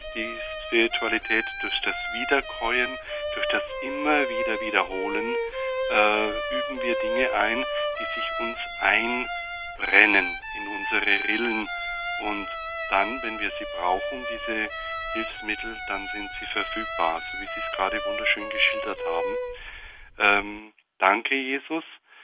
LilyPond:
\new Staff \with { instrumentName = "violin" } { \time 4/4 \tempo 4 = 98 dis''4. f''8 g''4 f''4 | dis''4 d''4 c''2 | ais'4 c''4 d''4 c''4 | d''4 e''4 f''2 |
g''4 a''4 g''4 f''4 | e''2 d''2 | e''4 fis''2 e''4 | fis''8 e''8 d''4 cis''4 b'4 | }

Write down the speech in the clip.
die Spiritualität, durch das Wiederkäuen, durch das immer wieder Wiederholen, äh, üben wir Dinge ein, die sich uns einbrennen in unsere Rillen und dann, wenn wir sie brauchen, diese Hilfsmittel, dann sind sie verfügbar, so wie Sie es gerade wunderschön geschildert haben. Ähm, danke, Jesus.